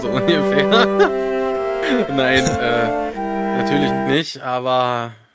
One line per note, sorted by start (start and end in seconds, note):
0.00 1.05 G3
0.00 2.10 G4
0.00 1.03 B4
0.00 1.05 D5
1.04 1.55 C4
1.04 3.11 C5
1.04 2.08 E5
1.55 2.07 A#3
2.08 3.13 A3
2.08 2.60 C4
2.08 3.11 F5
2.60 3.12 D4
3.11 4.14 G3
3.11 4.14 E4
3.11 4.14 A#4
3.11 4.14 G5